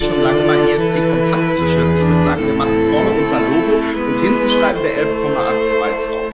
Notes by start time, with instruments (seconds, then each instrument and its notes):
0.00 cello D3, viola F4, violin A4 D5
0.76 cello E3, viola E4, violin B4
1.56 cello E2, violin G#4
1.99 viola D4
2.34 cello A2, viola C4, violin E4 A4
3.18 cello A3
3.94 cello G#3, viola B3, violin B4
4.73 viola A3, cello A3, violin C5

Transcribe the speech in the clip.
schon lange mal ESC Kompakt-T-Shirts. Ich würde sagen, wir machen vorne unser Logo und hinten schreiben wir 11,82 drauf.